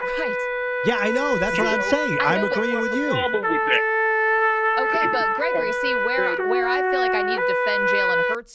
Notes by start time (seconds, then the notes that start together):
0.00 B4
3.42 A4
5.40 B4
6.38 F#4
7.36 B4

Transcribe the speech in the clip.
Right. Yeah, I know. That's what You I'm saying. I I'm agreeing What's with the you. problem with that? Okay, but Gregory, see where where I feel like I need to defend Jalen Hurts